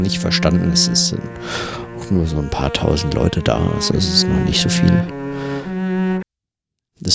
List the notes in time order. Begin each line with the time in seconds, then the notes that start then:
0.00 F3
1.12 A#2
2.25 A#3
3.37 G#3
3.95 F#3
4.54 F3
5.07 C#3
5.64 F#3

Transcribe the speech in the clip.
nicht verstanden. Es sind auch nur so ein paar tausend Leute da, also es ist noch nicht so viel. Das